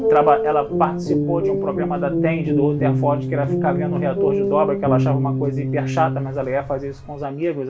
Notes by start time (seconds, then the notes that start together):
0.00 A3
0.70 F3
1.06 D3
1.39 G3
1.74 F3
2.09 E3
2.46 D3
2.78 C3
3.47 F3
4.14 G3
4.84 C3